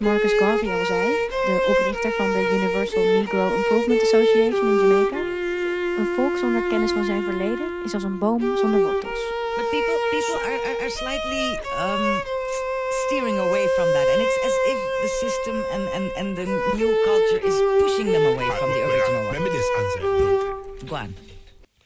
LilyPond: \new Staff \with { instrumentName = "violin" } { \time 4/4 \tempo 4 = 93 gis'4 ais'4 c''4 ais'4~ | ais'8 a'8 ais'4 a'4 g'4 | f'1~ | f'4 g'4 ais'2~ |
ais'4 dis''4 cis''4 c''4~ | c''1~ | c''4. b'8 a'4 g'4 | a'8 b'16 c''4~ c''16 b'4 g'4 | }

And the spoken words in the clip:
Marcus Garvey al zei, de oprichter van de Universal Negro Improvement Association in Jamaica. Een volk zonder kennis van zijn verleden is als een boom zonder wortels. But people people are, are, are slightly um, steering away from that, and it's as if the system and, and, and the new culture is pushing them away from the original one. Let me just answer it bluntly. Then. Go on.